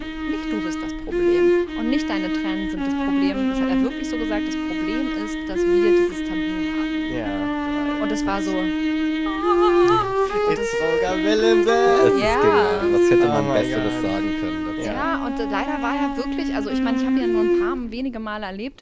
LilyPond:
\new Staff \with { instrumentName = "viola" } { \time 4/4 \tempo 4 = 108 dis'2 f'4 dis'4~ | dis'4 cis'4 c'4 dis'4~ | dis'2 f'4 dis'4~ | dis'4 d'2 dis'4~ |
dis'4 f'4 g'8 gis'8 ais'4 | dis'8 f'8 g'4 gis'4 f'4 | dis'2. cis'4~ | cis'2 c'4 f'4 | }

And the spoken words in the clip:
Nicht du bist das Problem und nicht deine Tränen sind das Problem. Das hat er wirklich so gesagt. Das Problem ist, dass wir dieses Tabu haben. Ja. Geil. Und es war so. Und It's das, Roger Es Willemsen. ist Ja. genial. Was hätte Oh man mein Besseres Gott. sagen können dazu? Ja. Ja, und äh, leider war er wirklich, also ich meine, ich habe ihn ja nur ein paar wenige Male erlebt.